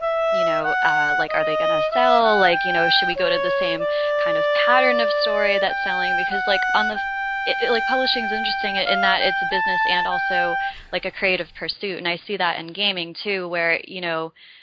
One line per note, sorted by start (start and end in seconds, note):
0.00 0.63 E5
0.63 1.26 F#5
1.27 1.90 D#5
1.90 2.22 E5
2.22 2.51 F#5
2.51 3.14 G5
3.15 3.78 C#5
3.78 5.68 D5
5.68 6.30 G5
6.30 6.93 F#5
6.93 8.83 G5
8.84 9.16 F5
9.18 9.50 G5
9.50 10.09 A5
10.09 10.72 G5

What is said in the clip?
you know, uh, like, are they going to sell? Like, you know, should we go to the same kind of pattern of story that's selling? Because, like, on the it, it- like publishing is interesting in that it's a business and also like a creative pursuit and i see that in gaming too where you know